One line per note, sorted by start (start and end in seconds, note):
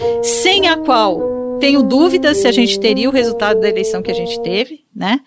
0.00 0.56 A#3
0.57 1.15 D#4
1.17 1.73 B3
1.73 2.30 C4
2.31 2.86 G3
2.86 3.15 C4
3.19 3.46 A#3
3.46 4.03 A3
4.05 4.60 A#3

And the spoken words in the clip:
sem a qual tenho dúvidas se a gente teria o resultado da eleição que a gente teve, né?